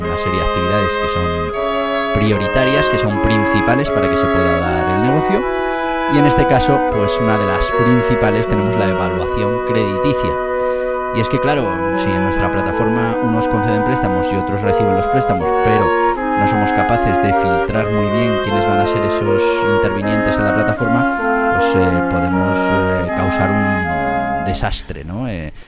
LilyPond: <<
  \new Staff \with { instrumentName = "flute" } { \time 4/4 \tempo 4 = 78 dis''2 e''4 dis''4 | cis''4 e''4 fis''4 gis''4 | fis''4 e''2. | dis''2. gis''4~ |
gis''4 fis''2 f''4 | fis''8 ais''8 gis''8 fis''8 f''4 dis''4 | f''8 dis''8 cis''4 dis''4 f''4~ | f''4 dis''2 f''4 | }
  \new Staff \with { instrumentName = "oboe" } { \time 4/4 c''2 cis''4 c''4 | gis'4 cis''4. b'4.~ | b'4 cis''2 ais'4 | b'1~ |
b'1 | cis''4 gis'4. ais'8 c''4~ | c''4 ais'4 gis'8 fis'8 f'4~ | f'4 ais'4 gis'2 | }
  \new Staff \with { instrumentName = "clarinet" } { \time 4/4 gis'2.~ gis'8 fis'8 | e'4 gis'4 fis'4. e'8~ | e'8 dis'8 gis'4 fis'2~ | fis'2. e'4~ |
e'4 dis'2 gis'4 | fis'8 f'8 dis'4 f'8 g'8 gis'8 fis'8 | f'2 dis'4 cis'8 c'8 | cis'2 c'4 gis4 | }
  \new Staff \with { instrumentName = "bassoon" } { \time 4/4 gis2 cis4 gis,4 | cis4 cis'4 dis'4 e'4 | b2 ais4 fis4 | b2. e8 fis8 |
gis8 a8 b2 ais8 gis8 | ais4 c'4 cis'4 gis4 | a4 ais4 c'4 cis'8 a8 | ais8 f8 fis4 gis4 cis4 | }
>>